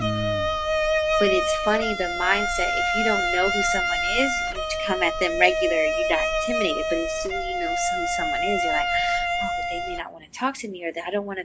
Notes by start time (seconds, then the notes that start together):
0.00 D#5
1.81 F5
4.55 D#5
7.29 F5